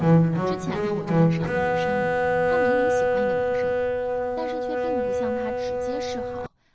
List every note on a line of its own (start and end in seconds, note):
0.00 0.36 E3
0.36 0.71 F#3
0.73 1.08 G#3
1.08 1.44 E3
1.45 6.45 B3